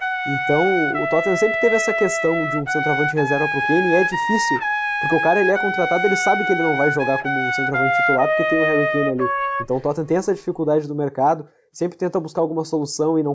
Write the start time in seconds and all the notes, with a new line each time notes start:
0.00 F#5
0.94 E5
2.65 F#5
3.16 G#5
4.11 A#5
4.60 G#5
5.54 F#5
6.99 G#5
7.24 F#5
7.73 F5
8.18 D#5
9.18 C#5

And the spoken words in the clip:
Então, o Tottenham sempre teve essa questão de um centroavante reserva para o Kane, e é difícil, porque o cara ele é contratado, ele sabe que ele não vai jogar como centroavante titular, porque tem o Harry Kane ali. Então o Tottenham tem essa dificuldade do mercado, sempre tenta buscar alguma solução e não